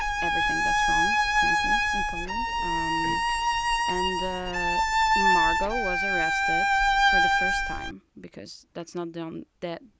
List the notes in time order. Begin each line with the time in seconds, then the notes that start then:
0.00 G#5
2.28 A#5
4.53 A5
5.70 G5